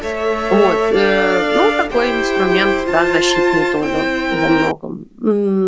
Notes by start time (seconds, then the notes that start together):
0.00 A3 A4 C#5 E5
0.90 D4 D5 F5
1.89 E4 G4 C5 G5
2.84 F4 A5
3.79 C4 E4 G5
4.28 A#4